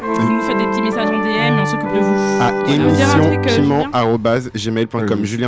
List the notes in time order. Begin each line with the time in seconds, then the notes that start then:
0.00 A3 E4 A4 C5
0.47 G3
0.92 F#3 D4 D5
1.37 D3
1.84 G3 G4 B4
2.77 G2 B3 D4 G4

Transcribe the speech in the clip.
vous nous faites des petits messages en DM et on s'occupe de vous. à Voilà. un émission truc, euh, piment Julien.